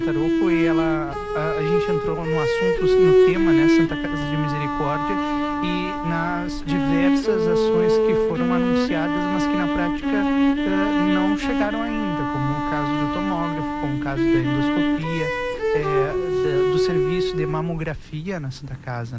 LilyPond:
\new Staff \with { instrumentName = "viola" } { \time 4/4 \tempo 4 = 108 e'2 gis'2 | ais'4 fis'4 e'4 d'4~ | d'1 | cis'4 a2 b4 |
d'2 cis'4 d'4~ | d'8 cis'8 d'2.~ | d'4. e'8 d'4 b'4 | a'8 g'8 fis'2. | }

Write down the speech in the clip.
Taroco e ela a, a, gente entrou no assunto, no tema, né, Santa Casa de Misericórdia e nas diversas ações que foram anunciadas, mas que na prática uh, não chegaram ainda, como o caso do tomógrafo, como o caso da endoscopia, é, da, do serviço de mamografia na Santa Casa,